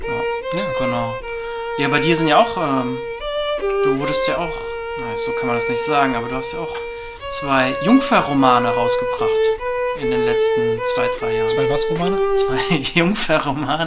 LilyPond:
\new Staff \with { instrumentName = "violin" } { \time 4/4 \tempo 4 = 150 ais'4 c''2 ais'4~ | ais'1 | d''4 g'4 c''4 ais'4~ | ais'1~ |
ais'2 cis''2~ | cis''4 b'2 a'4 | b'4 a'2 b'4 | a'2 g'2 | }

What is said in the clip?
Ja. Ja, Genau. Ja, bei dir sind ja auch, ähm, du wurdest ja auch, nein, so kann man das nicht sagen, aber du hast ja auch zwei Jungfer-Romane rausgebracht in den letzten zwei, drei Jahren. Zwei was Romane? Zwei Jungfer-Romane.